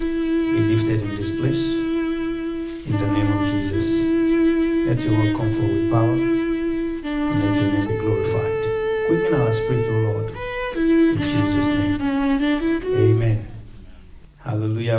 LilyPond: \new Staff \with { instrumentName = "viola" } { \time 4/4 \tempo 4 = 145 e'2~ e'8 dis'8 e'4~ | e'2. d'4~ | d'4 e'2. | dis'4 e'2.~ |
e'4 d'2 a'4~ | a'1~ | a'4 b'4 e'4 d'4~ | d'4 cis'4 d'8 e'8 fis'4 | }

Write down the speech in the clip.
Be lifted in this place. In the name of Jesus. Let your word come forth with power and let your name be glorified. Quicken our spirit, O Lord. In Jesus' name. Amen. Hallelujah.